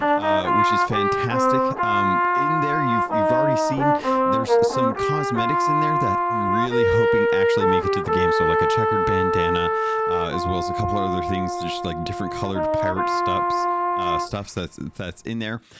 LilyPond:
\new Staff \with { instrumentName = "trombone" } { \time 4/4 \tempo 4 = 134 d'8 dis'8 f'4 g'4 c'4 | f'2. dis'4~ | dis'8 d'8 c'4 ais8 c'8 g'4 | f'2. ais'4~ |
ais'4 a'8 g'8 a'2~ | a'2. f'4~ | f'1 | dis'4 f'2. | }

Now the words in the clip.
Uh, which is fantastic. Um, in there, you've you've already seen there's some cosmetics in there that I'm really hoping actually make it to the game. So like a checkered bandana, uh, as well as a couple other things, just like different colored pirate stuffs uh, stuff that's that's in there.